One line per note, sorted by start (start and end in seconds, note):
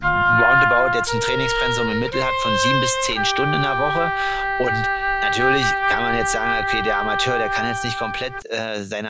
0.01 1.06 F4
1.06 2.11 A#4
2.11 3.15 C5
3.15 8.41 G4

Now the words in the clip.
roundabout jetzt ein Trainingspensum im Mittel hat von sieben bis zehn Stunden in der Woche. Und natürlich kann man jetzt sagen, okay, der Amateur, der kann jetzt nicht komplett äh, seine